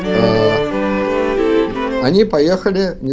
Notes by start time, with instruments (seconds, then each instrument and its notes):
0.00 cello F#3, viola D4, violin A4 D5
0.37 cello D3
0.70 cello G3, violin G4 B4
1.05 cello A3
1.36 cello C4, viola E4, violin A4
1.71 cello A3, viola C4, violin B4
1.90 violin C5